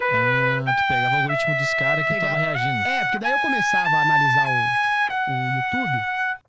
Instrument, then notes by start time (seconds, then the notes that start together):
trumpet
0.00 B4
0.66 G5
1.28 E5
2.54 F#5
3.23 G#5
3.84 A5
4.45 G#5
5.09 F#5